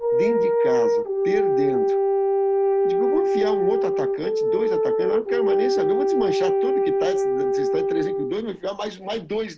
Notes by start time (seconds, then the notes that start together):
0.00 A#4
1.05 G4
4.22 A4
5.25 G4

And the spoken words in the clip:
dentro de casa, perdendo. Eu digo, eu vou enfiar um outro atacante, dois atacantes, eu não quero mais nem saber, eu vou desmanchar tudo que está, se está em 352, vou enfiar mais, mais dois